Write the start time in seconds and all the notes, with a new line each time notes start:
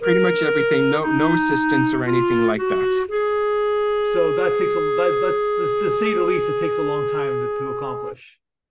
0.00 A#4
1.00 D#4
2.03 F4
2.55 F#4
3.07 G#4